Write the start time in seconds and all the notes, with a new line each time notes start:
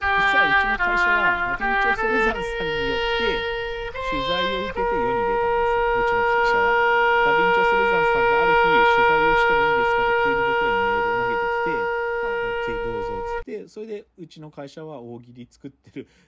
0.01 G4
0.78 F4
1.60 G4
1.96 A4
2.33 A#4
3.93 C5
4.75 A#4